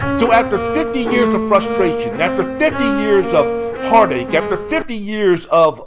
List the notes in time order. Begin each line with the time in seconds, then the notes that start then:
0.00 C#4
0.27 C4
0.52 A#3
1.10 A3
1.61 A#3
2.15 C4
2.72 C#4
3.21 A#3
3.75 C4
4.28 G#3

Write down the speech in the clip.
So after 50 years of frustration, after 50 years of heartache, after 50 years of